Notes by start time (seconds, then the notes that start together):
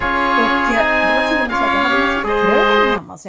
0.00 C#4 F4 G#4 C#5
0.74 C4 D#4 G#5
1.49 C#4 F4 C#5 F5
1.88 G4
2.23 G#3 G#4 C5 D#5